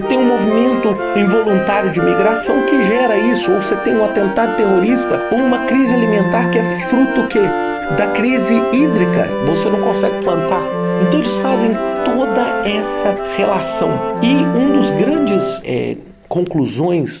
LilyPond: <<
  \new Staff \with { instrumentName = "clarinet" } { \time 4/4 \tempo 4 = 123 dis''2 f''4 g''4 | f''4 g''4 a''4 g''4~ | g''4 f''4 g''2 | a''2 g''4 f''4~ |
f''4 e''4 d''2~ | d''4 e''8 d''2~ d''8 | e''4 f''4 d''4 e''4~ | e''4 d''2 e''4 | }
  \new Staff \with { instrumentName = "saxophone" } { \time 4/4 ais'4 c''4. d''8 dis''4 | d''4 c''2 d''4 | c''8 ais'8 a'4 d''4 c''4~ | c''2~ c''8 ais'8 a'4 |
g'4 c''2 b'4~ | b'4 c''2 b'8 a'8 | g'4 a'4 g'2 | a'2 g'2 | }
  \new Staff \with { instrumentName = "horn" } { \time 4/4 g'2 f'4 c''8 ais'8 | a'4 g'4 f'4. e'16 d'16 | e'4 f'2 e'4 | f'2 e'4 f'4 |
d'4 g'4 a'4 g'4~ | g'2 a'4 g'8 f'8 | e'8 d'8 c'4 d'4 c'4~ | c'2 b4 g4 | }
  \new Staff \with { instrumentName = "cello" } { \time 4/4 dis'8 d'8 c'8 ais8 a8 ais8 c'4 | d'4 e'4 f'4 ais4 | c'8 cis'8 d'8 c'8 ais4 c'4 | f2 c'4 d'4 |
b4 c'4 f4 g4~ | g4 c'4 f4 g4 | c'8 b8 a4 b4 c'4 | a4 f4 g4 c4 | }
>>